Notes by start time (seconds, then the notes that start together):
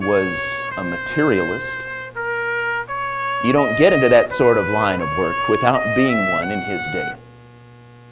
0.01 C#5
0.71 C5
2.15 A#4
2.87 C#5
3.56 D#5
4.30 B4
4.99 C#5
5.73 D#5
6.08 E5
6.42 F#5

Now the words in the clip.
was a materialist you don't get into that sort of line of work without being one in his day.